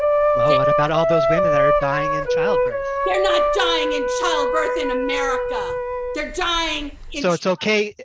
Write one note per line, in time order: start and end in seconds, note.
0.00 0.88 D5
0.92 1.36 E5
1.36 1.79 D5
1.79 2.23 C#5
2.25 2.69 B4
2.70 3.14 C#5
3.14 3.56 D5
3.56 6.21 B4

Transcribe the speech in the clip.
Well, they, what about all those women that are dying in childbirth? They're not dying in childbirth in America. They're dying. so it's okay.